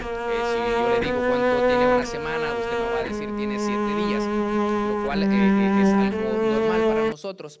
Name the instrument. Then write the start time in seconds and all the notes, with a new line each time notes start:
cello
0.00 A#3
1.04 B3
2.03 A#3
3.07 G#3
5.11 G3
6.11 A3